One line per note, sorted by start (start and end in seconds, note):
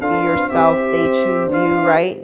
0.00 0.50 D4
0.00 0.51 F4
0.00 0.23 A4
0.00 0.49 F5
0.23 0.48 B4
0.48 1.47 C4
0.48 1.50 G4
0.48 1.72 C5
0.48 1.48 E5
1.47 1.96 D4
1.47 1.97 F4
1.47 1.97 F5
1.77 1.97 B4